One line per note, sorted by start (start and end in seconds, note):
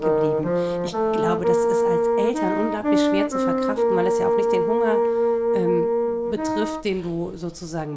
0.00 0.43 D#3
0.43 0.90 F3
0.91 1.39 A3
1.42 2.33 A#3
2.33 2.80 D#4
2.83 3.30 D4
3.30 3.75 C4
3.75 6.35 A#3
6.35 6.83 D#4